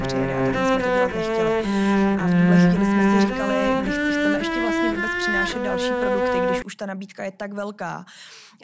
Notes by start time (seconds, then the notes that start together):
0.00 C3
0.53 C4
0.80 B3
1.11 A3
1.64 G3
2.20 F3
2.76 G3
3.29 C4
3.86 D4
4.40 E4
4.95 F4
5.51 B3